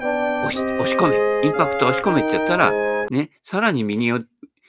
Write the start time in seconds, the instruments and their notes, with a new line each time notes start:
0.00 tuba B3, trombone D4, horn D5, trumpet G5
0.52 tuba C4, trombone G4, horn C5, trumpet D#5
1.04 tuba G#3, trombone G#4
1.52 tuba C#4, horn C#5, trumpet F5
1.78 horn C5
2.04 trombone D#4, tuba D#4, horn A#4, trumpet G5
2.57 tuba G#3, horn C5, trumpet G#5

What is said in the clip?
押し押し込め、インパクト押し込めってやったら、ね、さらに右寄っ